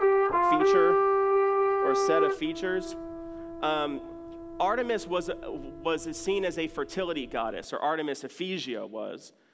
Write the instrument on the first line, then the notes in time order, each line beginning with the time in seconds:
trombone
0.00 G4
0.32 F4
0.60 G4
2.36 E4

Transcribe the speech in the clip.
feature or set of features. Um, Artemis was, was seen as a fertility goddess, or Artemis Ephesia was,